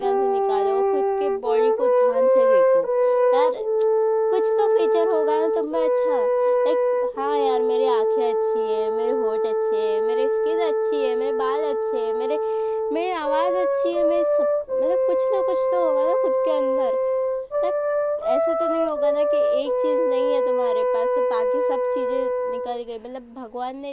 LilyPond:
\new Staff \with { instrumentName = "horn" } { \time 4/4 \tempo 4 = 84 g'2 a'8 b'8 c''4 | b'4 a'2. | b'2 a'2~ | a'1~ |
a'2~ a'8 cis''4 d''8~ | d''8 c''2.~ c''8~ | c''8 d''4 e''4 d''4 b'8~ | b'1 | }